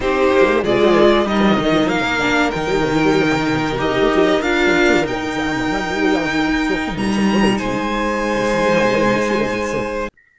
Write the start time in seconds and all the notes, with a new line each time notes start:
0.00 C4 D#4 G4 C5
0.32 A#3
0.63 G#3 F4 G#4 D5
1.25 G3 D#4 A#4 D#5
1.58 D#3
1.87 A#3 F5
2.19 D4
2.50 D#3 D#4 G5
3.77 D#4 G4 D#5
4.41 D4 F4 F5
5.04 D#4 G5
6.96 G3 A#5
7.57 G#3 C5 G#5